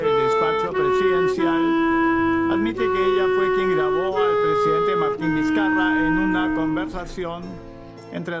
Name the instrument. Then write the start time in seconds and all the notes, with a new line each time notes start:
clarinet
0.00 A4
0.71 F#4
1.35 E4
2.75 F#4
4.12 G#4
5.18 D#4